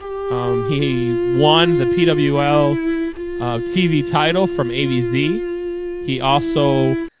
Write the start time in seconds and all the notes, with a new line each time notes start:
0.00 G4
0.78 F4
2.34 E4
3.16 F4
6.29 E4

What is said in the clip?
Um, he won the PWL uh, TV title from AVZ. He also